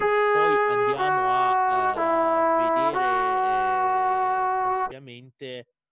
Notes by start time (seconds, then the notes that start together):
0.00 G#4
0.98 F#4
1.96 E4
2.93 F#4